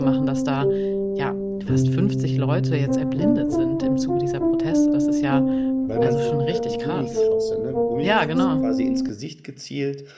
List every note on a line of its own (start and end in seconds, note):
0.00 0.60 C4
0.60 1.66 G3
1.68 2.87 C3
2.87 3.17 C4
3.20 3.50 D4
3.52 3.80 E4
3.80 4.08 C4
4.08 4.39 F4
4.40 4.69 E4
4.69 5.29 D4
5.29 5.90 C4
5.95 7.14 A#3
7.14 7.73 A3
7.73 8.33 A#3
8.33 9.09 C4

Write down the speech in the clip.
machen, dass da ja, fast 50 Leute jetzt erblindet sind im Zuge dieser Proteste. Das ist ja weil man also so schon richtig ähm, krass. Gummigeschosse, ne? Ja, Gummigeschosse genau. quasi ins Gesicht gezielt.